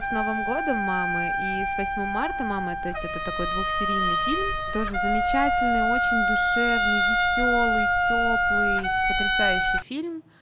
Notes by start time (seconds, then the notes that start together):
0.00 G5
2.94 D#5
4.93 F5
8.83 F#5